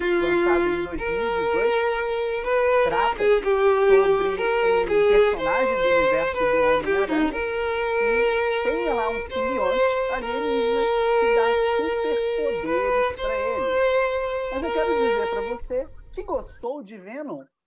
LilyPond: \new Staff \with { instrumentName = "violin" } { \time 4/4 \tempo 4 = 123 f'2 ais'2~ | ais'4 b'4 ais'8 gis'8 g'4~ | g'4 ais'4 gis'4 c''4~ | c''4 b'4 g'8 dis'8 ais'4~ |
ais'2. c''4~ | c''4 ais'2.~ | ais'2 b'4 c''4~ | c''2 ais'2 | }